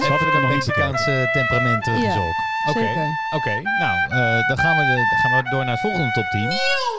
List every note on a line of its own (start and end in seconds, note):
0.00 0.67 C5
0.68 0.91 D5
0.93 1.81 E5
1.81 3.62 A5
3.64 4.10 G5
4.10 4.55 F#5
4.57 4.96 G5
4.96 5.42 A5
5.45 6.81 F#5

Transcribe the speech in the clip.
Even het dat Mexicaanse temperament terug Ja, is ook. Oké, zeker. Oké, nou, eh, dan, gaan we de, dan gaan we door naar het volgende topteam.